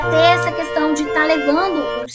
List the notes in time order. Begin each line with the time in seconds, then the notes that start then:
0.00 A#2 A#3 F4 D5
0.50 A#3 F4 A#4
1.03 A3 C5 F5
1.53 A#3 A#4 D5